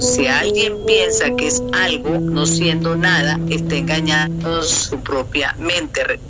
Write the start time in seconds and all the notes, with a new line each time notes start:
0.00 B3
0.39 G#3
0.83 A3
1.23 B3
2.04 E3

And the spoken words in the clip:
Si alguien piensa que es algo, no siendo nada, está engañando su propia mente.